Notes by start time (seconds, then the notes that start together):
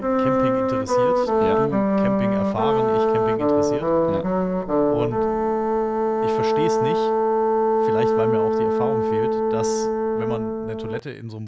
0.00 C4
0.87 B3
1.25 A3
1.71 G3
2.56 A3
3.37 D3
3.79 E3
4.22 F#3
4.66 D3
5.09 A3